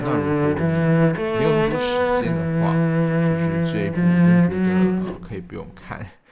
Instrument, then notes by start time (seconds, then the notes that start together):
cello
0.00 D3
0.58 E3
1.16 A3
1.71 B3
2.24 E3
3.96 F3
4.50 F#3